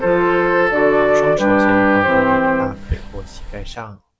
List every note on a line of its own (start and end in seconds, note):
0.00 0.71 F3
0.00 0.70 F4
0.00 1.36 A4
0.00 0.69 C5
0.71 1.38 D3
0.71 1.38 F#4
0.71 1.37 D5
1.37 2.04 G3
1.37 2.05 D4
1.37 2.75 G4
1.37 2.02 B4
2.02 2.73 E3
2.02 2.73 C4
2.02 2.71 C5